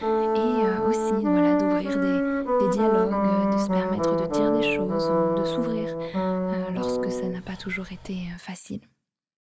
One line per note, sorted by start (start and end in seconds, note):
0.00 1.22 A3
1.22 1.83 D4
1.83 2.44 C#4
2.45 2.76 B3
2.76 3.06 A3
3.09 3.67 G3
3.67 3.96 F#3
3.96 4.27 E3
4.29 4.87 D3
4.87 6.10 E3
6.13 6.72 F#3
6.72 7.34 B2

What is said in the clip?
et aussi voilà d'ouvrir des, des dialogues, de se permettre de dire des choses ou de s'ouvrir lorsque ça n'a pas toujours été facile.